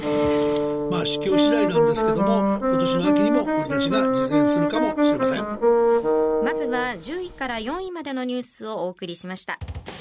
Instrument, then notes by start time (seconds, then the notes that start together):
bassoon
0.00 D3
1.29 D4
1.73 A#3
1.94 A3
2.16 G3
2.60 C4
3.02 D4
3.45 D#4
3.68 C#4
3.89 C4
4.29 D4
4.73 D#4
4.96 D4
5.18 C4
5.35 G#3
5.60 A#3
6.01 D#3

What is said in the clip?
まあ、市況次第なんですけども、今年の秋にも売り出しが実現するかもしれません。まずは10位から4位までのニュースをお送りしました。